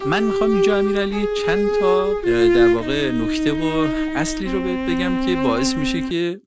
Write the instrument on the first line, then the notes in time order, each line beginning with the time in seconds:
viola
0.00 G4
1.12 G#4
2.23 F4
2.80 D#4
4.44 C4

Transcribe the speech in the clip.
من می‌خوام اینجا امیرعلی چند تا در واقع نکته و اصلی رو بهت بگم که باعث میشه که